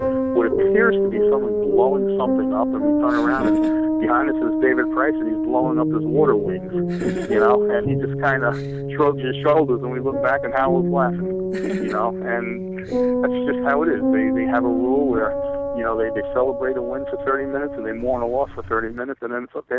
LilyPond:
\new Staff \with { instrumentName = "tuba" } { \time 4/4 \tempo 4 = 107 c'4 g4 gis4 g4 | c'4 d'4 dis'2~ | dis'2 dis4 gis8 fis8 | f8 fis8 gis4 cis2~ |
cis2 cis'4 f4 | fis2. b4~ | b4 c'2 cis'4~ | cis'1 | }